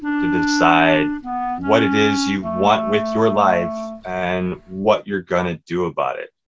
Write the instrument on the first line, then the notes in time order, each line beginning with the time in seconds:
clarinet
0.00 D4
1.20 B3
1.59 C#4
2.40 A3